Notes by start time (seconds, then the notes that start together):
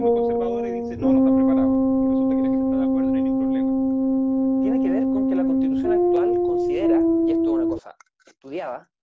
0.00 A#3
1.01 C4
5.83 F4
6.79 E4